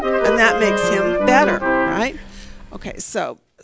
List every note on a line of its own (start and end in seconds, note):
0.00 0.20 C4
0.00 0.40 G4
0.00 0.40 D#5
0.00 0.11 D#5
0.11 0.20 C5
0.20 0.40 A#3
0.20 0.40 B4
0.40 0.60 G#3
0.40 1.00 G#4
0.40 1.19 C5
0.40 0.59 F5
0.59 0.80 G3
0.59 0.77 D#5
0.77 1.18 F3
0.77 1.57 D5
1.00 1.19 F4
1.18 1.58 G3
1.18 1.39 D4
1.18 1.59 B4
1.40 1.46 G4
1.46 1.56 F4
1.59 2.01 C3
1.59 2.01 E4
1.59 1.99 G4
1.59 1.99 C5